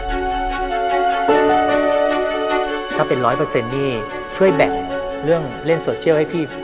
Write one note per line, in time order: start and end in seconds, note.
0.00 0.67 F#5
0.68 1.32 F5
1.32 2.65 D#5
2.65 4.65 C#5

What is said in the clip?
ถ้าเป็นร้อยเปอร์เซ็นต์นี่ช่วยแบ่งเรื่องเล่นโซเชียลให้พี่